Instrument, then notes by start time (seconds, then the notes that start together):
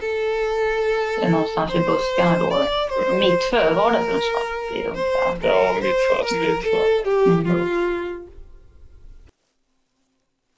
violin
0.00 A4
1.68 C5
2.50 D5
2.89 C5
3.52 A#4
4.94 C5
5.41 A#4
5.81 C5
6.21 A#4
6.63 A4
7.04 G4
7.44 F4